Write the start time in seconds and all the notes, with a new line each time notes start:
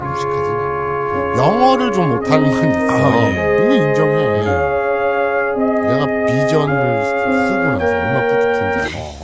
0.00 C#3 F4 G#4 C#5
1.14 C#4
2.21 C4 D#4 D#5
2.78 A#4
3.34 G#3 G#4 C5
4.44 C#4 C#5 F5
5.54 C4 D#5
6.66 C#4 C#5 F5
7.25 C4
7.78 A#3 A#4 G5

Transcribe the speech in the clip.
무식하진 않아. 영어를 좀 못하는 건 있어. 아, 예. 이거 인정해. 네. 내가 비전을 쓰- 쓰고 나서 얼마나 뿌듯한지 알아.